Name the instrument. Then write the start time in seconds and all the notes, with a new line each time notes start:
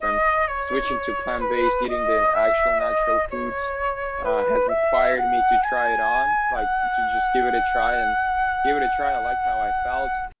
flute
0.01 D#5
0.47 C#5
1.39 B4
1.87 D#5
2.34 E5
2.80 D#5
3.30 C#5
4.24 B4
4.68 E5
5.16 F#5
5.62 G#5
6.54 F#5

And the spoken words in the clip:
And switching to plant-based, eating the actual natural foods uh, has inspired me to try it on, like to just give it a try and give it a try. I liked how I felt.